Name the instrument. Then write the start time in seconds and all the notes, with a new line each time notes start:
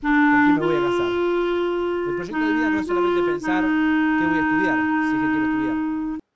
clarinet
0.02 D4
0.58 F4
2.30 D#4
2.85 F4
3.40 D#4